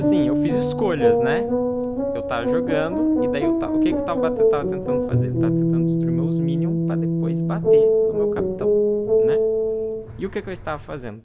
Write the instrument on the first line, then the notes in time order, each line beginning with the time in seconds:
tuba
0.00 D4
0.48 B3
0.99 A#3
1.48 B3
1.96 C#4
2.43 B3
2.68 C#4
2.91 D#4
3.15 B3
3.41 E4
3.64 D#4
3.91 C#4
4.14 B3
4.36 A3
4.62 F#3
4.85 B3
5.11 B2
5.33 E3
7.64 A3
8.12 G#3
8.37 F#3
8.60 G#3
9.07 A3